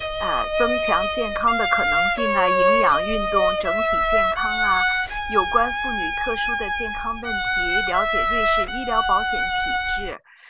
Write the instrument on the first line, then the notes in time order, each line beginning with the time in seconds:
violin
0.00 D#5
1.47 F5
2.17 C#5
2.91 D#5
3.64 E5
4.35 F#5
5.09 G#5
7.23 F#5
7.93 E5
8.67 F#5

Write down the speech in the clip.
呃增强健康的可能性啊，营养、运动、整体健康啊，有关妇女特殊的健康问题，了解瑞士医疗保险体制。